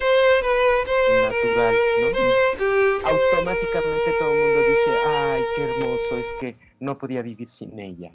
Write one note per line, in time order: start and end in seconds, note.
0.00 0.42 C5
0.42 0.85 B4
0.86 1.29 C5
1.29 2.12 A#4
2.12 2.55 C5
2.59 3.01 G4
3.05 3.45 C5
3.45 6.41 A#4